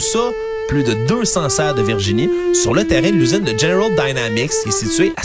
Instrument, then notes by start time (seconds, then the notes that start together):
viola
0.00 A4
1.34 G4
2.05 F4
2.74 E4
3.42 A4
4.13 A#4
4.49 A4
4.65 G4
4.83 E4